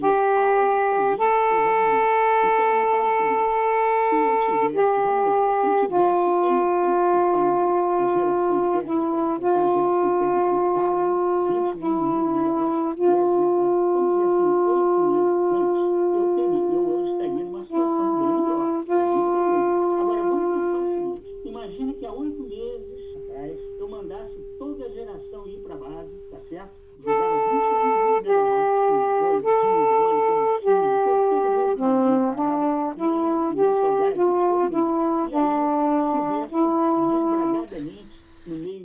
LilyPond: \new Staff \with { instrumentName = "saxophone" } { \time 4/4 \tempo 4 = 51 g'4 a'2. | g'4 f'2~ f'8 e'8 | f'2 e'4 f'4~ | f'2. e'4 |
f'2 g'2~ | g'2. a'4 | g'4 a'4 g'4 c'8 d'8 | e'8 g'8 f'8 e'8 d'4 e'4 | }